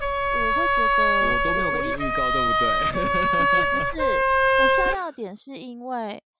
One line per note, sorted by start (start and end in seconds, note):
0.00 1.97 C#5
1.99 2.93 D#5
2.93 3.92 C#5
3.98 4.95 C5